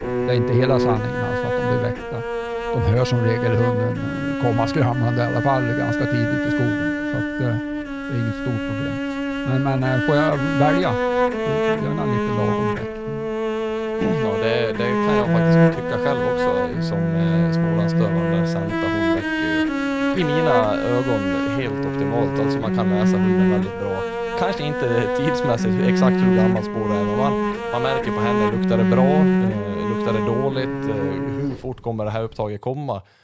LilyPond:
\new Staff \with { instrumentName = "cello" } { \time 4/4 \tempo 4 = 61 b,4 b4 ais4 b4 | cis'4 d'2. | cis'2 d'8 cis'8 b8 a8 | gis4 a2 gis8 e8 |
b4 e2 e'8 dis'8 | cis'8 b8 cis'4 cis4 fis4 | ais4 b4 fis4 gis4 | ais8 gis8 fis4 gis4 cis4 | }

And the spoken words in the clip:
Det är inte hela sanningen alltså att de blir väckta. De hör som regel hunden eh, komma skramlande i alla fall ganska tidigt i skogen. Då, så att, eh, det är inget stort problem. Men, men eh, får jag välja, så gärna lite lagom väckning. Då. Ja, det, det, kan jag faktiskt tycka själv också som eh, Smålandsstövaren där Senta, hon väcker ju i mina ögon helt optimalt. Alltså man kan läsa hunden väldigt bra. Kanske inte tidsmässigt exakt hur gammal spår det är, men man, man märker på henne, luktar det bra? Eh, luktar det dåligt? Eh, hur fort kommer det här upptaget komma?